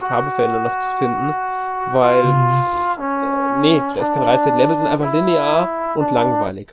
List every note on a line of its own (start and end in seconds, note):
0.00 2.00 F#4
2.01 2.97 F4
2.97 3.97 C#4
3.99 4.99 D4
5.01 5.99 E4
5.99 6.49 D4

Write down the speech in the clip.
Farbe verändern, noch zu finden. Weil, mhm. äh, nee, da ist kein Reiz. Die Level sind einfach linear und langweilig.